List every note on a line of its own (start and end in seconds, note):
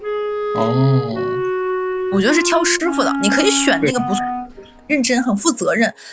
0.00 1.12 G#4
1.12 2.23 F#4
2.23 2.79 F4
2.81 3.90 C#4
3.90 4.46 B3